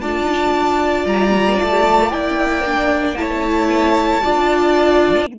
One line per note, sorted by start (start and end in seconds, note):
0.00 1.05 D4
0.00 2.11 F4
0.00 3.17 D5
0.00 1.05 A5
1.05 1.58 G3
1.05 1.59 A#5
1.59 2.11 A3
1.59 2.11 A5
2.11 3.16 A#3
2.11 2.64 E4
2.11 3.17 G5
2.66 3.16 D4
3.16 4.22 A3
3.16 4.22 E4
3.16 4.23 C#5
3.16 5.27 A5
4.23 5.27 D4
4.23 5.27 F4
4.23 5.27 D5